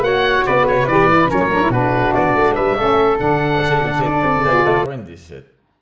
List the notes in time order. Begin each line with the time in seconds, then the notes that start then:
0.00 A#3 F#4 C#5 F#5
0.45 B3 B4 D5
0.67 C#5
0.87 E3 G4 D5
1.08 E4
1.28 F#3 C#4 A#4 C#5
1.52 D4
1.61 E4
1.69 B2 D4 F#4 B4
2.14 B3 D5
2.35 A3
2.54 G3 B4 E5
2.77 A3 C#4 A4
3.17 D3 D4 F#5
4.05 D4 D5
4.23 C4
4.44 B3 F4 G#4
4.65 A3 A4